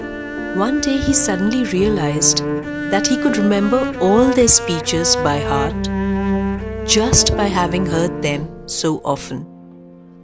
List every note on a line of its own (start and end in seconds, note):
0.00 1.75 D4
1.75 2.63 D3
2.63 3.51 D4
3.52 3.94 C#4
3.94 4.38 B3
4.40 4.84 A#3
4.84 5.28 B3
5.31 5.70 A3
5.70 6.59 G3
6.59 7.47 A3
7.47 8.35 D3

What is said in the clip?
one day he suddenly realized that he could remember all their speeches by heart just by having heard them so often.